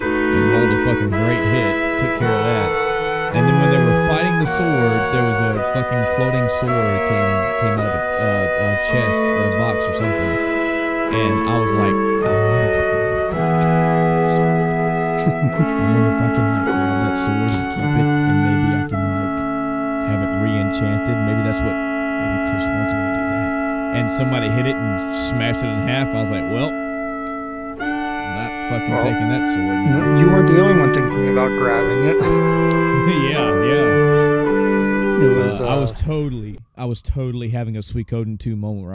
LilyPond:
<<
  \new Staff \with { instrumentName = "trumpet" } { \time 4/4 \tempo 4 = 54 b'4 e''4 fis''4 gis''4 | fis''4 dis''4 e''4 dis''4~ | dis''4 e''4 cis''4 dis''4 | e''2. fis''4~ |
fis''4 e''2.~ | e''1~ | e''4 fis''2 d''4 | b'4 c''4 d''4 b'4 | }
  \new Staff \with { instrumentName = "viola" } { \time 4/4 fis'4 b'2. | cis''4 b'4 cis''4 b'4~ | b'2 a'2 | gis'2 a'2~ |
a'1~ | a'1~ | a'2. fis'4 | g'2 a'4. g'8 | }
  \new Staff \with { instrumentName = "clarinet" } { \time 4/4 dis'4 e'4 a'4 gis'4 | fis'1~ | fis'4 e'2 fis'4 | b2 cis'2 |
d'4 cis'2.~ | cis'1~ | cis'4 d'2.~ | d'4 e'4 d'2 | }
  \new Staff \with { instrumentName = "double bass" } { \time 4/4 a4 gis4 dis4 e4 | ais4 b4 ais4 b4 | a4 gis4 a8 g8 fis4 | e2 a4 fis4 |
d4 a2.~ | a1~ | a4 d'2 d4 | g8 fis8 e4 fis8 d8 g4 | }
>>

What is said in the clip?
And rolled a fucking great hit. Took care of that. And then when they were fighting the sword, there was a fucking floating sword came came out of a, uh, a chest or a box or something. And I was like, I wonder if I wonder if I can try to grab that sword. I wonder if I can like grab that sword and keep it, and maybe I can like have it re-enchanted. Maybe that's what maybe Chris wants me to do that. And somebody hit it and smashed it in half. I was like, well, I'm not fucking Well, taking that sword now. You weren't the only one thinking about grabbing it. yeah, yeah. It was. Uh, Uh, I was totally, I was totally having a sweet coding two moment where